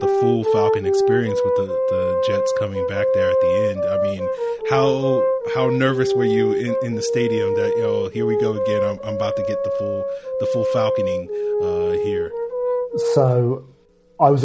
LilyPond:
\new Staff \with { instrumentName = "horn" } { \time 4/4 \tempo 4 = 144 g'4 a'4 g'4 b'4 | c''2~ c''8 b'8 c''4~ | c''4 d''4 c''8 ais'8 a'4 | c''4 ais'4 g'2 |
c''8 ais'2. gis'8~ | gis'8 c''4 cis''2~ cis''8~ | cis''8 c''2~ c''8 gis'4~ | gis'4. ais'8 b'4 ais'4 | }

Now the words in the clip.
the full Falcon experience with the, the Jets coming back there at the end. I mean, how how nervous were you in, in the stadium that you know here we go again? I'm, I'm about to get the full the full falconing uh, here. So I was